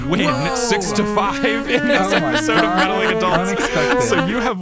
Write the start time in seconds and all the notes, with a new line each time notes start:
0.00 C#4
0.21 C4
0.42 A#3
0.85 G#3
1.25 C#4
1.68 D4
2.06 D#4
2.86 A3
3.29 A#3
3.70 B3
4.08 C4
4.30 A#3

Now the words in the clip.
win Whoa. six to five in this Oh episode of God. Meddling Adults. Unexpected. So you have